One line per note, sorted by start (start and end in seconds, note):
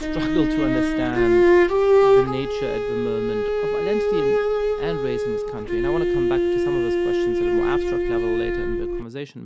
0.00 1.13 D#4
1.14 1.69 F4
1.69 2.25 G4
2.25 5.65 G#4
5.67 9.03 F4